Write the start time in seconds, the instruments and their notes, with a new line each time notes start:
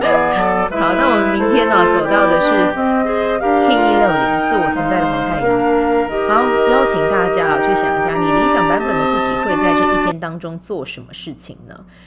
0.00 bassoon E3, clarinet B3, oboe G#4, flute D5
0.34 bassoon F#3, oboe A4
0.69 bassoon G#3, clarinet E4, oboe B4, flute E5
1.36 bassoon A3, oboe A4, flute C5
1.71 clarinet F4
2.03 bassoon B3, clarinet E4, oboe G4, flute D5
2.39 clarinet D4
2.73 clarinet C4, bassoon C4, flute D#5
3.04 clarinet G#4, oboe C5
3.39 bassoon D4, clarinet G4, oboe A#4, flute F5
3.73 clarinet F4
4.03 bassoon D#4, flute G5
4.09 clarinet D#4
4.74 bassoon G#3, oboe C5, flute F5
5.40 bassoon A#3, clarinet D4, oboe A#4
6.07 bassoon D#3, clarinet G4, flute D#5
7.42 bassoon D#4, flute G5
8.12 bassoon D4, oboe D5, flute A#5
8.78 bassoon C4, oboe D#5, flute A5
9.46 bassoon D4, clarinet F#4, oboe D5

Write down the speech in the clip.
好，那我们明天呢，走到的是 King 一六零自我存在的黄太阳。好，邀请大家啊，去想一下，你理想版本的自己会在这一天当中做什么事情呢？